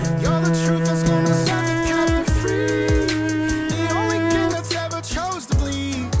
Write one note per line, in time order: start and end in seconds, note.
0.00 1.48 E3
1.48 2.23 E4
2.26 3.76 D#4
3.76 4.51 E4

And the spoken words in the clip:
You're the truth that's gonna set the captive free. The only king that's ever chose to bleed.